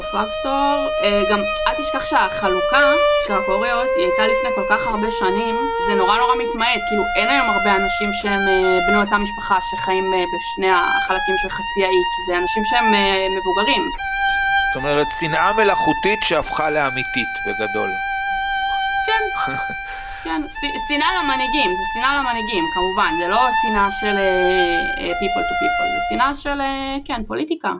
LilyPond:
\new Staff \with { instrumentName = "violin" } { \time 4/4 \tempo 4 = 73 dis''2. d''4 | c''2 ais'2 | f''2 g''8 f''8 ais''4~ | ais''4 g''8 gis''8 ais''4 a''4 |
ais''4 g''4 a''2 | g''1~ | g''4 a''2 ais''4 | a''4 g''4. f''4. | }